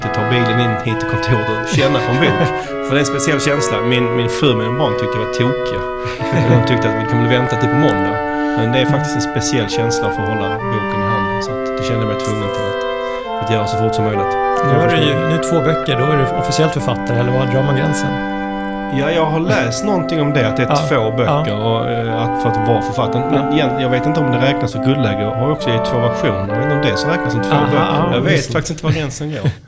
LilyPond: <<
  \new Staff \with { instrumentName = "flute" } { \time 4/4 \tempo 4 = 68 e''4 gis''4 fis''4 e''4~ | e''4 dis''2 e''4 | fis''2. g''4 | ais''4 e''2 f''4 |
g''8 f''8 e''4 f''4 g''4~ | g''2 e''2~ | e''8 f''8 g''4 f''2 | e''4 d''4 c''4 b'4 | }
  \new Staff \with { instrumentName = "oboe" } { \time 4/4 gis'4 b'4 c''4 cis''4~ | cis''4 b'2 a'4~ | a'2. ais'8 c''8 | d''4 c''2. |
d''4 c''8 e''8 d''8 c''8 b'4~ | b'2 g'2~ | g'1~ | g'4 a'4 g'8 fis'8 g'4 | }
  \new Staff \with { instrumentName = "clarinet" } { \time 4/4 b4 e'4 fis'4 gis'4 | fis'2. e'4 | d'1 | g'2. a'4 |
g'2 a'4 d'4~ | d'2 c'2~ | c'4 d'4 c'4 d'4 | c'4 a4 d'2 | }
  \new Staff \with { instrumentName = "bassoon" } { \time 4/4 e4 e'4 dis'4 cis'4 | ais4 b2 cis'4 | d'2. ais8 a8 | g4 c'4 b4 a4 |
b4 c'4 f4 g4~ | g2 c'2~ | c'4 b4 a4 b4 | c'4 fis4 d4 g4 | }
>>